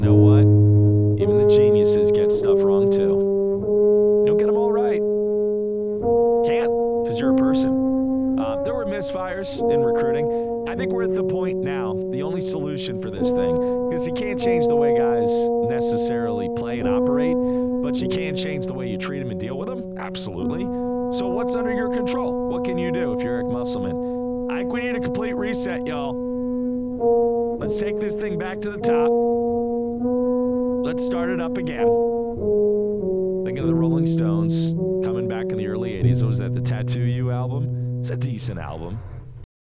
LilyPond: \new Staff \with { instrumentName = "tuba" } { \time 4/4 \tempo 4 = 50 gis,4 gis4 g4 gis4~ | gis4 ais4 c'4 cis'4 | ais4 fis2 b4 | ais2 b4 fis4~ |
fis4 b2.~ | b2~ b8 ais8 gis4 | ais4 b4. ais8 gis8 fis8 | e4 fis4 b,2 | }